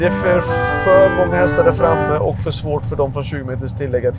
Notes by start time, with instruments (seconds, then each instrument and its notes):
0.00 clarinet G3, bassoon G3, oboe D4, flute B4
0.18 clarinet A3
0.24 bassoon F#3
0.44 bassoon E3, clarinet B3, oboe G4
0.66 bassoon D3
0.86 bassoon C3, clarinet E4, flute A4
1.29 bassoon D3, clarinet D4, oboe F#4
1.55 clarinet C4
1.74 bassoon G2, clarinet B3, oboe D4, flute G4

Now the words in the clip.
Det är för, för många hästar där framme och för svårt för dem från 20 meters tillägg att